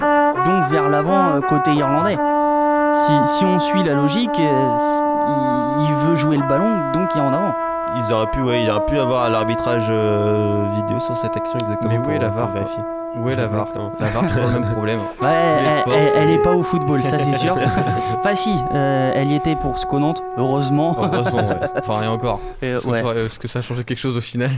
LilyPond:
\new Staff \with { instrumentName = "trombone" } { \time 4/4 \tempo 4 = 85 d'8 fis'8 g'8 cis'8 fis'8 e'8 d'4~ | d'4. cis'8 d'2~ | d'4 e'2. | dis'4 e'2.~ |
e'1~ | e'4. fis'4 gis'4 fis'8~ | fis'1~ | fis'1 | }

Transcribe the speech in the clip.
Donc vers l'avant euh, côté irlandais. Si, si on suit la logique, euh, il, il veut jouer le ballon, donc il est en avant. Ils auraient pu, ouais, il aurait pu avoir l'arbitrage euh, vidéo sur cette action exactement Mais pour, est la pour VAR, quoi vérifier. Où est la VAR. La VAR, toujours le même problème. Ouais, elle, sports, elle- elle c'est- est pas au football, ça c'est sûr. enfin si, euh, elle y était pour ce qu'on Nantes, heureusement. Heureusement, ouais. Enfin, et encore. Euh, Est-ce que ouais. ça- Est-ce que ça a changé quelque chose au final?